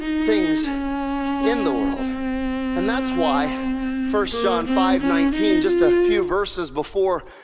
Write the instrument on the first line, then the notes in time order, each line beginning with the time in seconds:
viola
0.00 D#4
0.64 C#4
1.96 C4
4.32 A#3
4.66 C4
5.00 C#4
5.32 D#4
5.64 F4